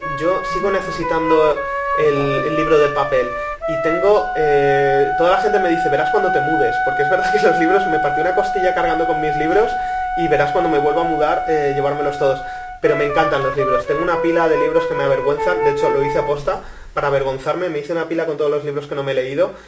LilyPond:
\new Staff \with { instrumentName = "flute" } { \time 4/4 \tempo 4 = 117 cis''2 b'4 cis''4 | d''2. e''4 | fis''1~ | fis''1~ |
fis''1~ | fis''1~ | fis''4 e''8 d''8 cis''8 d''8 cis''8 b'8~ | b'2 a'2 | }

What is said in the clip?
Yo sigo necesitando el, el libro de papel. Y tengo, eh, toda la gente me dice, verás cuando te mudes, porque es verdad que los libros, me partí una costilla cargando con mis libros y verás cuando me vuelva a mudar, eh, llevármelos todos. Pero me encantan los libros. Tengo una pila de libros que me avergüenzan, de hecho lo hice a posta para avergonzarme, me hice una pila con todos los libros que no me he leído